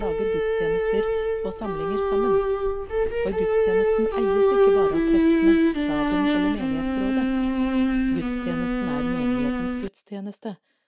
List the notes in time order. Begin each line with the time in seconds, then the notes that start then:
0.00 A4
1.64 G4
2.89 A4
3.10 A#4
3.31 A4
4.11 G4
4.93 E4
5.74 D4
6.59 C4
8.20 B3